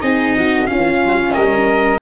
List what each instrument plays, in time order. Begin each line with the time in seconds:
0.00 tuba C4, viola D#4, flute G#4, trumpet D#5
0.35 flute F#4
0.66 viola C#4, tuba C#4, flute F4, trumpet F5
1.33 tuba G3, flute A#4, trumpet D#5